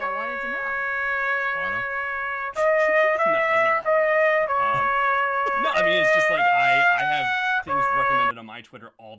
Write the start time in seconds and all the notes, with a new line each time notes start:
0.00 C#5
2.55 D#5
3.17 E5
3.84 D#5
4.47 C#5
5.73 D#5
6.37 F5
6.98 F#5
7.67 C#5